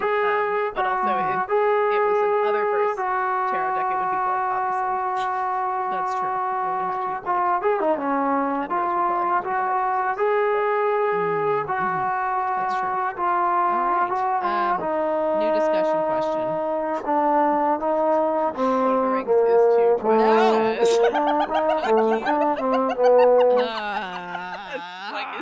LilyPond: \new Staff \with { instrumentName = "trombone" } { \time 4/4 \tempo 4 = 81 gis'4 fis'4 gis'2 | fis'1~ | fis'4.~ fis'16 f'8 gis'16 dis'16 cis'4 f'16~ | f'8. fis'4 gis'2 fis'16~ |
fis'4.~ fis'16 f'4~ f'16 fis'8 f'8 | dis'2. d'4 | dis'4 c'4 ais4 a4 | ais8 d'8 dis'8 a8 d'8 c'8 b4 | }